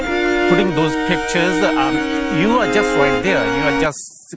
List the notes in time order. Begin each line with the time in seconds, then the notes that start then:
0.00 A#4 F5
0.07 D4 F4
0.68 D#4 F#5
1.97 C#4
2.59 C4 G#4 F5
3.21 A#3 C#4 A#4 F#5